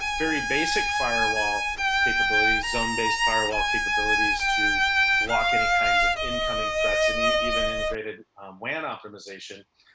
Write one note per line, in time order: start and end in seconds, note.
0.00 1.76 G#5
1.77 2.62 G5
2.62 3.51 A#5
3.51 4.39 G#5
4.39 5.27 G5
5.29 6.16 F5
6.16 7.92 D#5